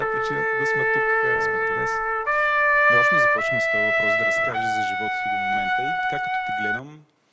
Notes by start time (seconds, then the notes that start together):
0.00 A4
2.26 D5
3.37 E5
4.53 F#5